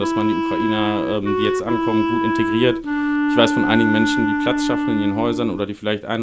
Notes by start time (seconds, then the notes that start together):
0.00 E4
1.22 F#4
1.64 E4
2.82 D4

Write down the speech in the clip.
dass man die Ukrainer, ähm, die jetzt ankommen, gut integriert ich weiß von einigen Menschen, die Platz schaffen in ihren Häusern oder die vielleicht ein